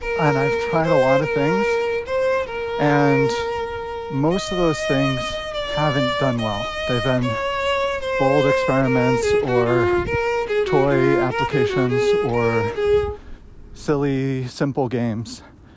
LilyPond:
\new Staff \with { instrumentName = "violin" } { \time 4/4 \tempo 4 = 146 ais'2 c''4 ais'4~ | ais'4 c''4 ais'2~ | ais'2~ ais'8 dis''4.~ | dis''4. d''2 dis''8~ |
dis''4. cis''2 c''8~ | c''4. ais'4 gis'8 fis'8 f'8~ | f'8 ais'4 gis'8 fis'8 f'4 ais'8 | gis'8 fis'8 gis'4 ais'4 gis'4 | }